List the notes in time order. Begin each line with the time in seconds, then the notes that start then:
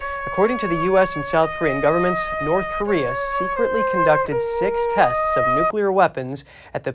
0.00 C#5
1.41 D#5
2.86 C#5
3.56 C5
4.30 A#4
5.00 D#5